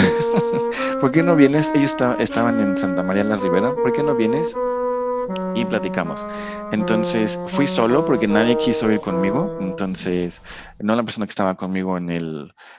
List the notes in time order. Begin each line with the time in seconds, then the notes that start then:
0.00 A#3
0.76 C4
1.13 C#4
1.52 D#4
2.28 C#4
3.37 B3
3.75 A#3
4.52 B3
5.27 F#3
6.03 G#3
6.76 F3
7.51 F#3
7.86 E3
8.27 D#3
9.06 E3